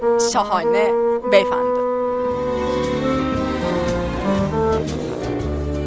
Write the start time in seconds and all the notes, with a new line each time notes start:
0.00 A#3
0.32 G#3
0.61 A#3
1.20 B3
3.00 C4
3.60 F3
4.22 G3
4.50 A3